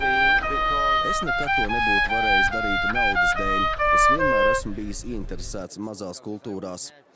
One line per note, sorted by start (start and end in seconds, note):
0.00 0.42 G5
0.42 1.25 D#5
1.26 1.46 F5
1.46 1.67 G5
1.68 2.09 G#5
2.09 2.51 G5
2.51 2.93 F5
2.94 3.14 G5
3.14 3.35 F5
3.35 3.76 D#5
3.78 4.18 D5
4.18 4.60 C5